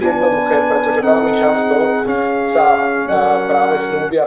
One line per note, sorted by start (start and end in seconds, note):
0.00 1.01 B3
0.00 1.01 D4
0.00 1.03 B4
0.00 1.02 G#5
1.01 2.04 C4
1.01 2.04 D#4
1.01 1.53 A4
1.01 2.06 F#5
1.53 3.08 G#4
2.06 3.08 C#4
2.06 4.13 C#4
2.06 3.07 F5
3.07 4.12 F#3
3.07 4.13 A#4
3.07 4.11 F#5